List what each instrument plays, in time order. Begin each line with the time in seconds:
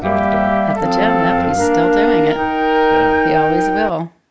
0.00 bassoon G3, clarinet A#3, oboe G4, flute E5
0.75 bassoon F3, clarinet C4, oboe A4, flute F5
1.56 bassoon A#3, clarinet D4, oboe A#4
2.34 bassoon D#3, clarinet D#4, flute G5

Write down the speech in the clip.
Knowing Doug. At the gym. That he's still doing it. Yeah. He always will.